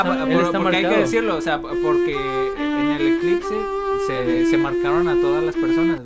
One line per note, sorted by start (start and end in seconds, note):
0.01 0.42 C4
0.42 1.69 E4
1.69 2.12 F4
2.13 2.56 G4
2.56 2.98 D4
2.98 3.19 E4
3.19 3.41 F4
3.41 4.25 G4
4.25 4.68 E4
4.68 5.53 F4
5.54 5.97 E4